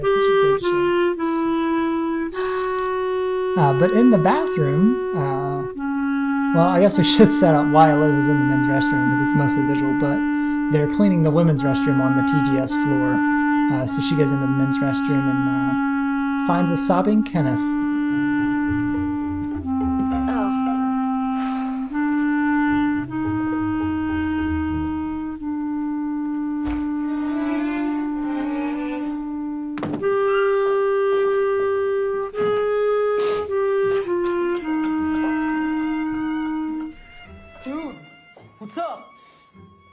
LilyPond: \new Staff \with { instrumentName = "clarinet" } { \time 4/4 \tempo 4 = 52 g'8 f'8 e'4 fis'2~ | fis'4 cis'4 d'2~ | d'2 cis'4 d'4 | cis'2. d'4~ |
d'4 c'2 d'4 | dis'2 d'2~ | d'2 g'2 | gis'4 g'8 f'8 dis'2 | }